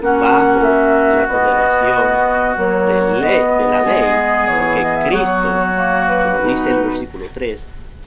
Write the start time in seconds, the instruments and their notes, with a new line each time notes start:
0.00 bassoon A#3, clarinet C#4, oboe F#4, flute F#5
0.63 flute E5
1.27 bassoon B3, clarinet B3, flute D#5
2.55 clarinet F#3, bassoon A#3, flute C#5
3.20 clarinet B3, bassoon B3, flute D#5
3.84 bassoon G#3, oboe G#4
4.47 bassoon E3, flute C#5
4.81 flute D#5
4.95 flute E5
5.11 bassoon F#3, oboe F#4, flute C#5
5.75 clarinet A#3
6.07 flute B4
6.39 bassoon B2, clarinet D#4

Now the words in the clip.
bajo la condenación de, la ley, porque Cristo, como dice el versículo 3,